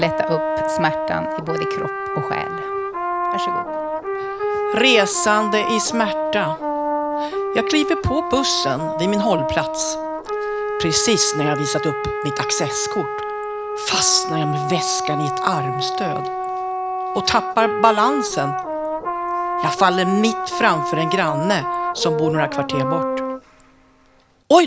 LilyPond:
\new Staff \with { instrumentName = "trombone" } { \time 4/4 \tempo 4 = 82 dis'2 g'2 | f'4 dis'8 g'8 gis'4 f'4 | dis'4 d'4 g'4 f'4 | dis'2 gis'2~ |
gis'2. fis'4~ | fis'1 | gis'4 fis'8 dis'8 f'4 fis'4 | f'4 dis'8 f'8 ais8 dis'16 cis'16 c'4 | }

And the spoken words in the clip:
lätta upp smärtan i både kropp och själ. Varsågod. Resande i smärta. Jag kliver på bussen vid min hållplats. Precis när jag visat upp mitt accesskort fastnar jag med väskan i ett armstöd och tappar balansen. Jag faller mitt framför en granne som bor några kvarter bort. Oj